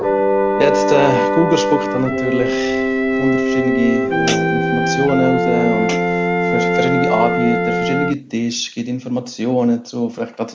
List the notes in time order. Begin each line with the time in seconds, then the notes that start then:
0.00 G3 D4 B4
2.04 C4 G4 E5
4.08 E3 G5
5.08 F3 A4 F5